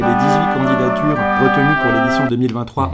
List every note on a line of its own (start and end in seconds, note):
0.00 0.56 G3
0.00 0.59 B3
0.00 1.14 D4
0.00 0.56 G4
0.56 1.14 F#3
0.56 1.17 A3
0.56 1.74 D5
1.14 1.75 G3
1.14 1.74 B3
1.14 2.29 G4
1.74 2.29 C3
1.74 2.29 C4
1.74 2.29 E5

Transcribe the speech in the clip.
les 18 candidatures retenues pour l'édition 2023